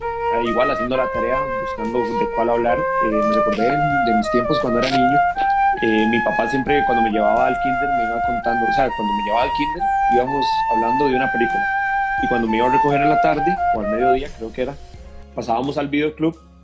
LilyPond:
\new Staff \with { instrumentName = "flute" } { \time 4/4 \tempo 4 = 135 ais'4 dis''4 c''2 | ais'2 c''4 d''4 | f''4. dis''8 d''8 dis''8 f''4 | g''4 gis''2 g''4 |
f''2. g''4 | ais''2 g''4 a''4~ | a''4 g''2. | a''4 f''4 g''8 f''8 dis''8 f''8 | }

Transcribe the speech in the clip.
ah, igual haciendo la tarea, buscando de cuál hablar, eh, me recordé de mis tiempos cuando era niño. Eh, mi papá siempre cuando me llevaba al kinder me iba contando, o sea, cuando me llevaba al kinder íbamos hablando de una película. Y cuando me iba a recoger en la tarde, o al mediodía creo que era, pasábamos al videoclub